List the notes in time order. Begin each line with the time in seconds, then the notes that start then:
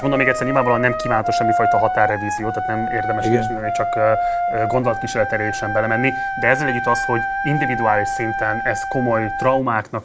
0.00 D#5
1.22 F5
1.81 F#5
2.09 G#5
2.40 F#5
3.61 F5
4.82 G5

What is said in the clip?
mondom még egyszer, nyilvánvalóan nem kívánatos semmifajta határrevízió, tehát nem érdemes ilyesmi, csak gondolatkísérletelésen belemenni. De ezzel együtt az, hogy individuális szinten ez komoly traumáknak,